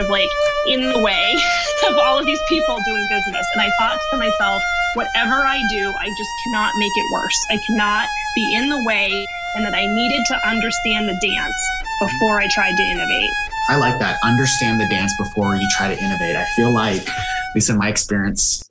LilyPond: \new Staff \with { instrumentName = "violin" } { \time 4/4 \tempo 4 = 109 d''4. dis''8 f''4 d''4 | dis''4 g''4 f''4 dis''4 | f''4 g''2 ais''4~ | ais''4. gis''2~ gis''8~ |
gis''8 f''2.~ f''8~ | f''8 fis''4 a''4 gis''4 fis''8 | gis''8 a''4 gis''2~ gis''8 | fis''4 gis''2 fis''4 | }